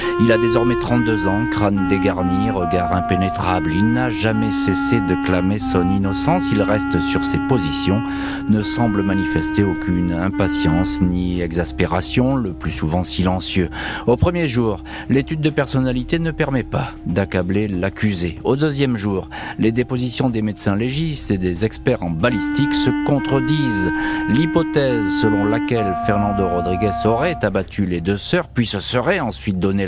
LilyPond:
\new Staff \with { instrumentName = "clarinet" } { \time 4/4 \tempo 4 = 70 f'4 dis'4 cis'8 c'8 ais4 | dis'4 cis'4. c'8 cis'4~ | cis'2 dis'2 | d'4 dis'2.~ |
dis'1~ | dis'1~ | dis'2 d'4 dis'4~ | dis'4 d'4 ais2 | }